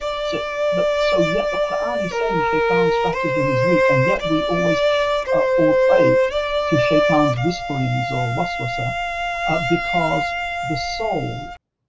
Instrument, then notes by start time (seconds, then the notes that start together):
violin
0.00 D5
2.11 A#4
3.13 C5
4.20 D5
5.26 C5
6.31 D5
7.36 F5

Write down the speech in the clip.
So, but, so yet the Quran is saying shaitan's stratagem is weak, and yet we always uh, fall prey to shaitan's whisperings or waswasa uh, because the soul